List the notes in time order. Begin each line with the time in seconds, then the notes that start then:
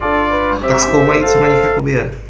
0.00 D4 F4 A4 D5
0.29 B4
0.60 C4 G4 C5 E5
0.90 A#3
1.21 A3 A4 F5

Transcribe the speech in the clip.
Aha. Tak zkoumají, co na nich jakoby je.